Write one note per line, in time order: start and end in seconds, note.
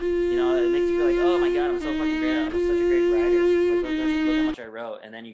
0.00 1.80 F4
1.80 2.48 D#4
2.52 3.84 F4
3.84 4.52 D#4